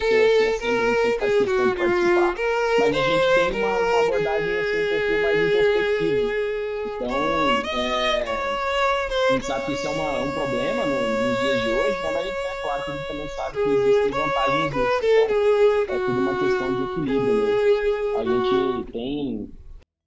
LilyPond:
\new Staff \with { instrumentName = "violin" } { \time 4/4 \tempo 4 = 102 a'4 ais'4 gis'8 fis'8 f'4 | ais'4 c''4 ais'4 gis'4~ | gis'1 | cis''4 dis''4 cis''4. c''8 |
cis''1~ | cis''2. gis'4 | cis''4 b'8 a'8 gis'4 fis'4~ | fis'4 gis'2 fis'4 | }